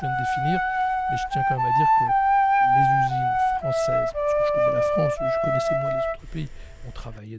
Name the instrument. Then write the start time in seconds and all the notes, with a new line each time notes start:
flute
0.00 F#5
1.30 G5
1.56 A5
2.07 G5
3.08 F#5
3.61 E5
4.14 D5
5.16 E5